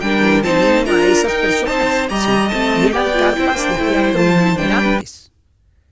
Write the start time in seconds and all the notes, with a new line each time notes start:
0.00 G3 D4 A#4 G5
0.42 C4 D#4 C5 A5
0.85 D4 F4 A#4 A#5
1.24 D#4 G5
1.65 C4 C5 A5
2.09 G3 G4 D#5 A#5
2.48 A3 C4 A5
2.91 B3 G4 D5 G5
3.13 F4
3.34 C4 E4 C5
3.52 A#3 D4
3.76 A3 E4
3.96 G3
4.14 F3 F4 A5
4.38 E4
4.55 G3 D4 G5
4.80 B4